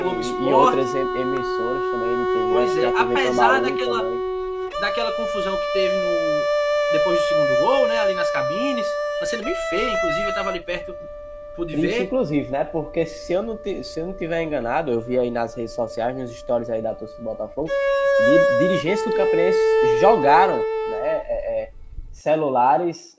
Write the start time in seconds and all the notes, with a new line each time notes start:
0.00 F#4
4.71 D5
9.42 E5
10.58 D5
17.67 C#5
18.86 A4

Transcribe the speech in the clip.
Globo Esporte. E outras emissoras também de TV. Pois é, apesar daquela, daquela confusão que teve no depois do segundo gol, né? Ali nas cabines. Uma cena bem feia, inclusive, eu estava ali perto, pude Isso, ver. inclusive, né? Porque se eu, não se eu não tiver enganado, eu vi aí nas redes sociais, nos stories aí da torcida do Botafogo, de dirigentes do Campinense jogaram né, é, é, celulares